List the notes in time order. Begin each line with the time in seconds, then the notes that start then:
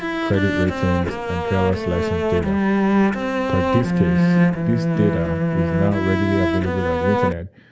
0.00 E4
0.34 D4
0.68 C4
1.08 A#3
1.73 A3
2.43 G3
3.14 C4
3.83 F3
4.54 E3
5.92 E4
6.64 B3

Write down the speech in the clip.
credit ratings, and driver's license data. Per this case, this data is now readily available on the internet